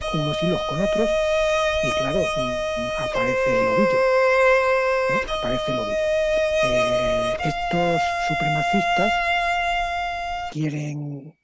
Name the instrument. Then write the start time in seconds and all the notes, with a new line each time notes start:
violin
0.01 D#5
3.13 C5
5.27 D#5
7.38 F5